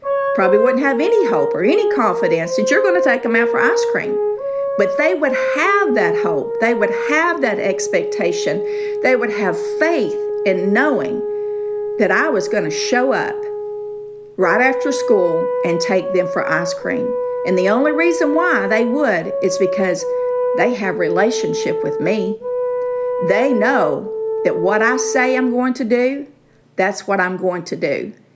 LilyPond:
\new Staff \with { instrumentName = "horn" } { \time 4/4 \tempo 4 = 75 cis''8 c''8 ais'4 gis'8 ais'8 c''4 | ais'4 gis'8 cis''4 c''8 gis'4 | ais'4 gis'2.~ | gis'1~ |
gis'2 b'2 | cis''4 b'2. | cis''4 b'4 a'2 | b'2 a'2 | }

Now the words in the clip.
Probably wouldn't have any hope or any confidence that you're going to take them out for ice cream. But they would have that hope. They would have that expectation. They would have faith in knowing that I was going to show up right after school and take them for ice cream. And the only reason why they would is because they have relationship with me. They know that what I say I'm going to do, that's what I'm going to do